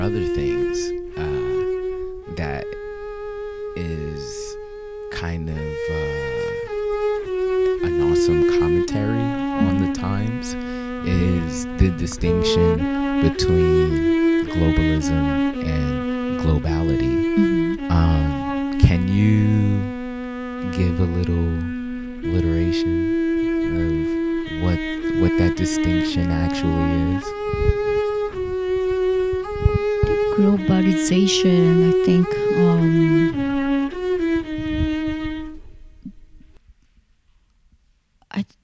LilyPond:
\new Staff \with { instrumentName = "viola" } { \time 4/4 \tempo 4 = 54 f'4 fis'4 gis'2~ | gis'4 ais'4 gis'8 fis'8 f'4 | cis'4 b2 a8 cis'8 | fis'8 e'8 dis'8 cis'8 b4 e'4 |
cis'4 b2. | e'2 dis'8 e'8 dis'8 cis'8~ | cis'8 gis'4 fis'4 gis'4 dis'8 | fis'4 gis'8 e'8 cis'8 fis'16 e'16 dis'4 | }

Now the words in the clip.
other things uh, that is kind of uh, an awesome commentary on Mhm. the times is the distinction between globalism and globality Mhm. um, can you give a little alliteration of what what that distinction actually is? I think globalization. I think um, I